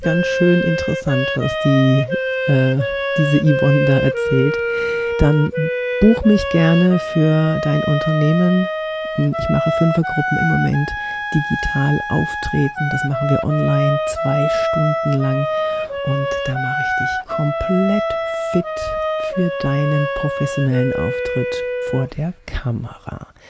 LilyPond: \new Staff \with { instrumentName = "clarinet" } { \time 4/4 \tempo 4 = 87 c''4. cis''8 dis''4 c''4 | cis''4 c''4 ais'2 | b'4 cis''4 dis''2~ | dis''4. e''4 fis''4 gis''8~ |
gis''2~ gis''8 fis''8 e''8 dis''8~ | dis''8 e''4. dis''4 cis''4 | fis''4 e''2 dis''4 | cis''2 b'2 | }